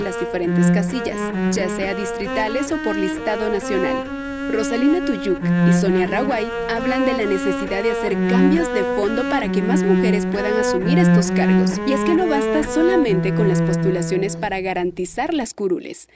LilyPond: \new Staff \with { instrumentName = "cello" } { \time 4/4 \tempo 4 = 133 ais4 f4 ais8 gis8 fis8 gis8 | ais4 c'8 cis'8 dis'4 ais4 | c'4 cis'2. | f4 fis8 gis8 ais4 c'4 |
cis'4 ais4 fis4 b4 | cis'4 fis2 b4 | f4 fis4 gis4 a4 | b4 e2. | }